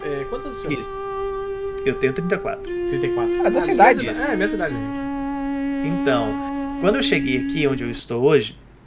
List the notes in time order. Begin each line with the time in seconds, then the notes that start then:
0.00 G4
2.66 F4
4.02 D#4
4.67 C#4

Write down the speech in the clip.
É, quantos anos o senhor Isso. Eu tenho 34. tem? 34. Ah, da cidade. minha É, minha cidade, gente. Então, quando eu cheguei aqui, onde eu estou hoje,